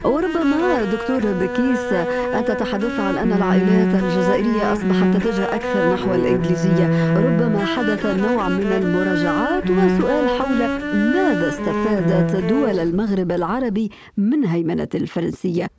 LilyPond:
\new Staff \with { instrumentName = "cello" } { \time 4/4 \tempo 4 = 150 e'8 dis'8 cis'8 b8 ais4 b4~ | b2. cis'4 | fis2 b4 gis4 | fis4 ais4 b4 b,4 |
e2. e'8 d'8 | cis'8 b8 cis'8 a8 d'2 | fis4 b4 cis'4 d'4~ | d'4 gis4 e4 a4 | }